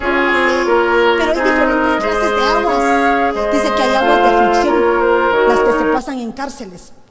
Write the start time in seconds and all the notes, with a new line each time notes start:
0.00 C#4 F4 G#4 C#5
0.32 C4
0.65 A#3 A#4
1.33 C4 D#4 G#4 D#5
1.67 A#4
1.98 G#3 G#4 C5
2.65 C#4 C#5 F5
3.33 G#3 C5 D#5
3.98 A3 F4 F5
4.65 A#3 A#4 C#5
5.01 C5
5.30 D#3 F#4 C#5
5.67 D#4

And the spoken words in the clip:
palabra, sí, pero hay diferentes clases de aguas. Dice que hay aguas de aflicción, las que se pasan en cárceles.